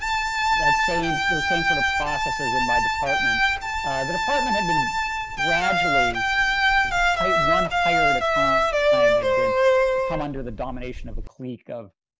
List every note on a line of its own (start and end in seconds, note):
0.00 1.02 A5
1.02 2.05 G5
2.06 3.06 A5
3.06 3.57 G5
3.61 5.37 A5
5.37 5.61 G5
5.61 6.13 F5
6.14 6.90 G5
6.90 7.16 F5
7.16 7.67 E5
7.70 8.21 F5
8.21 8.72 E5
8.72 9.21 D5
9.21 10.24 C5